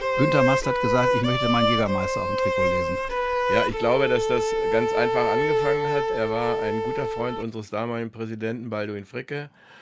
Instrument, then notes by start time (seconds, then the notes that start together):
violin
0.00 C5
0.63 B4
1.23 D5
1.86 C5
3.09 B4
3.72 A4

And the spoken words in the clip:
Günther Mast hat gesagt, ich möchte meinen Jägermeister auf dem Trikot lesen. Ja, ich glaube, dass das ganz einfach angefangen hat. Er war ein guter Freund unseres damaligen Präsidenten Balduin Fricke.